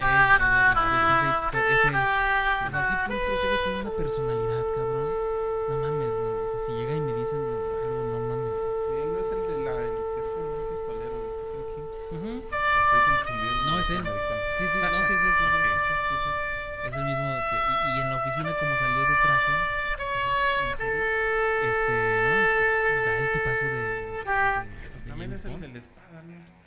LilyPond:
\new Staff \with { instrumentName = "oboe" } { \time 4/4 \tempo 4 = 78 g'8 fis'8 e'4 a'8 g'4 fis'8 | b'4 a'2.~ | a'1~ | a'1~ |
a'16 d''4 dis''4 d''4.~ d''16~ | d''2 e''2 | d''2 cis''4 a'4~ | a'2.~ a'8 g'8 | }